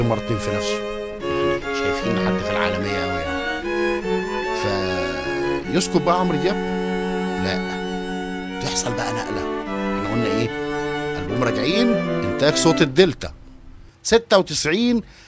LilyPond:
<<
  \new Staff \with { instrumentName = "violin" } { \time 4/4 \tempo 4 = 149 dis''2. cis''4 | f''4 dis''2 f''4 | fis''4 gis''4 a''2 | gis''2 fis''2~ |
fis''1~ | fis''1 | e''2 fis''2 | d''2. e''4 | }
  \new Staff \with { instrumentName = "violin" } { \time 4/4 c''2. gis'4 | cis''2 c''4 cis''4~ | cis''4 b'4 a'8 b'8 cis''4~ | cis''4. b'8 a'2~ |
a'1~ | a'4 ais'4 b'4 fis'4 | b'4 a'2. | fis'4 g'4 f'4 e'8 d'8 | }
  \new Staff \with { instrumentName = "viola" } { \time 4/4 gis'2. f'4 | gis'4 ais'4 gis'2 | cis'8 dis'8 f'4 fis'2~ | fis'4 f'4 cis'2~ |
cis'1~ | cis'2 d'2~ | d'4 cis'4 d'2 | c'4 b2 c'4 | }
  \new Staff \with { instrumentName = "cello" } { \time 4/4 gis2. cis4 | cis'4 fis4 gis4 cis'4 | ais4 gis4 fis8 gis8 a8 b8 | cis'4 cis4 fis2~ |
fis1~ | fis2 b4 a4 | g4 a4 d2~ | d4 g8 f8 e8 d8 c4 | }
>>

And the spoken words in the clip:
مارتن في نفسه. يعني إحنا شايفين حد في العالمية قوي يعني. فيسكت بقى عمرو دياب؟ لا. تحصل بقى نقلة. إحنا قلنا إيه؟ البوم راجعين إنتاج صوت الدلتا. 96